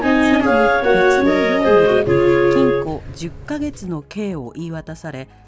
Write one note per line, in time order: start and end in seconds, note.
0.00 0.43 C4
0.00 0.40 D#4
0.00 0.43 D#5
0.00 0.40 G#5
0.40 0.82 C#4
0.40 0.81 G#4
0.40 1.62 C#5
0.40 0.83 F5
0.82 1.21 A#3
0.82 1.24 F#4
0.82 1.23 F#5
1.21 1.62 F#3
1.21 1.64 A#4
1.21 2.05 D#5
1.62 2.05 G#3
1.62 1.84 G#4
1.62 2.02 C5
1.85 2.05 F#4
2.05 2.86 C#3
2.05 2.86 F4
2.05 2.86 G#4
2.05 2.86 C#5